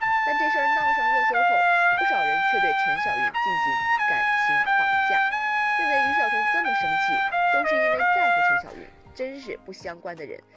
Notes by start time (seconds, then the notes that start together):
0.00 A5
1.33 F5
1.97 G5
2.96 G#5
3.33 A#5
3.98 G#5
4.65 G5
5.31 G#5
6.64 G5
7.31 F5
7.64 D#5
7.98 F5